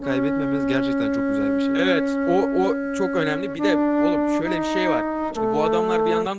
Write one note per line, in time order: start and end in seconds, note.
0.00 3.57 C#4
3.57 4.43 D4
4.43 5.33 D#4
5.34 6.24 A3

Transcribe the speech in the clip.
kaybetmemeniz gerçekten çok güzel bir şey. Evet o o çok önemli. Bir de oğlum şöyle bir şey var. Şimdi bu adamlar bir yandan